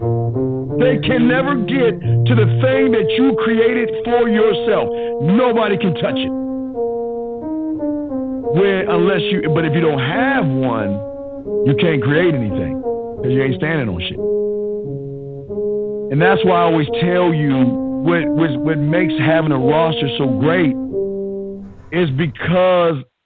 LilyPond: \new Staff \with { instrumentName = "tuba" } { \time 4/4 \tempo 4 = 89 ais,8 c8 d8 dis8 f4 ais,4 | a2 ais2~ | ais4 c'4 ais4 dis'8 d'8 | c'8 ais8 gis4 ais4 c'4 |
cis'4 gis4 cis'8 c'8 ais8 gis8 | fis4 gis4 cis4 gis4 | a4 ais4 c'4 d'4 | dis'4 ais4 c'4 g4 | }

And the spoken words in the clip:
They can never get to the thing that you created for yourself. Nobody can touch it. When, unless you, but if you don't have one, you can't create anything because you ain't standing on shit. And that's why I always tell you what, what, what makes having a roster so great is because